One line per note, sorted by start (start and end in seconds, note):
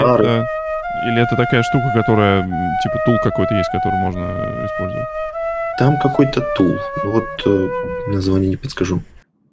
0.00 0.82 D#5
0.82 2.46 F5
2.49 2.85 F#5
2.85 3.27 D#5
3.28 3.68 E5
3.68 4.09 F#5
4.12 5.32 D#5
5.32 5.73 E5
5.73 6.13 F#5
6.13 6.34 E5
6.38 6.56 D5
6.56 7.38 C#5
7.40 8.23 B4